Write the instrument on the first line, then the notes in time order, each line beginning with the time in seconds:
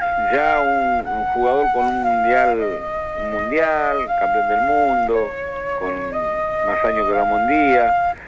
flute
0.00 F5
1.04 F#5
2.03 F5
2.57 D#5
4.07 F5
5.12 C#5
6.12 D#5
7.11 F5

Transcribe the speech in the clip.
ya un, un jugador con un mundial, un mundial, campeón del mundo, con más años que Ramón Díaz,